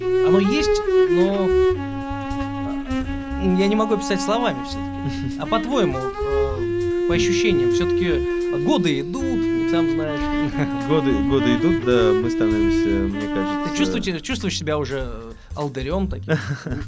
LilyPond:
\new Staff \with { instrumentName = "viola" } { \time 4/4 \tempo 4 = 137 fis'4 gis'4 fis'8 f'8 fis'4 | cis'2~ cis'8 c'8 cis'4~ | cis'1~ | cis'8 dis'8 f'8 g'8 gis'4 f'4~ |
f'1~ | f'4 e'2 d'4 | cis'2 d'8 e'8 fis'4 | e'2 d'2 | }